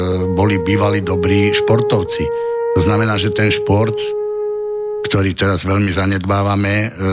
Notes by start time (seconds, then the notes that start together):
0.00 A#4
1.02 G#4
2.05 A#4
3.08 G#4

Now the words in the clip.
boli bývali dobrí športovci. To znamená, že ten šport, ktorý teraz veľmi zanedbávame,